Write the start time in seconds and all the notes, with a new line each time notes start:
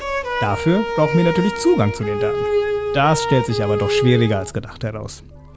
0.00 C#5
0.24 B4
0.48 A#4
2.01 G#4
3.01 A#4
3.48 G#4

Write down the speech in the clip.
Dafür brauchen wir natürlich Zugang zu den Daten. Das stellt sich aber doch schwieriger als gedacht heraus.